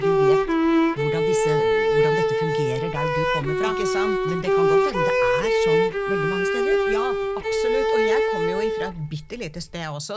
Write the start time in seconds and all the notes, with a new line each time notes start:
0.00 G4
0.47 E4
0.96 A4
2.94 B4
3.43 F#4
4.45 G4
4.93 B4
5.41 A4
5.92 G4
7.43 A4